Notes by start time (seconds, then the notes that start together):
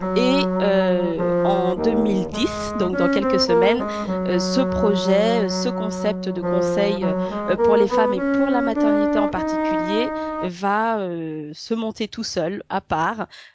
0.00 F#3
1.17 F3
1.74 D#2
2.31 G#3
2.91 C#4
3.20 C4
3.47 A#3
3.78 G#3
4.06 F#3
6.41 F3
7.00 F#3
7.29 G#3
7.56 A#3
7.88 B3
8.15 C#4
8.73 D4
9.35 D#4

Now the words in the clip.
et euh, en 2010, donc dans quelques semaines, euh, ce projet, euh, ce concept de conseil euh, pour les femmes et pour la maternité en particulier va euh, se monter tout seul, à part,